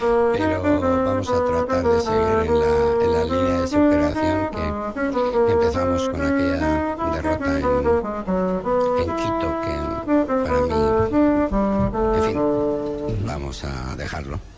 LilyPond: \new Staff \with { instrumentName = "bassoon" } { \time 4/4 \tempo 4 = 146 ais4 dis'8 d'8 c'4 b4 | c'8 ais8 a4 ais2 | c'4 d'4 dis'4 gis4 | cis'8 b8 ais4 c'4 cis'4 |
dis'4 e'8 dis'8 cis'8 b8 ais8 gis8 | fis4 b4 e'2~ | e'8 d'8 c'8 b8 a4 d'4 | g4 a4 d2 | }